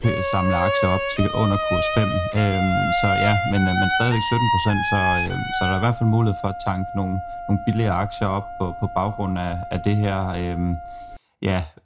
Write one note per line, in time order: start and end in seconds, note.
0.03 1.16 C#5
1.16 2.34 D#5
2.35 3.53 F5
3.53 4.11 F#5
4.11 4.68 A#5
4.68 5.27 G#5
5.29 5.88 F#5
5.88 11.17 F5